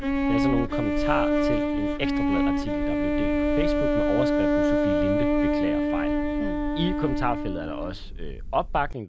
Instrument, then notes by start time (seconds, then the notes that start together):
viola
0.00 C#4
0.70 D4
1.99 C#4
2.65 D4